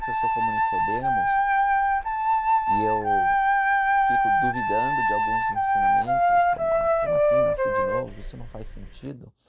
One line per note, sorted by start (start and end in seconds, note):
0.00 1.01 A5
1.01 2.02 G5
2.04 3.03 A5
3.03 4.52 G5
4.52 5.53 A5
5.54 6.04 G5
6.06 6.56 F5
6.57 7.06 E5
7.06 7.56 D5
7.56 8.07 C5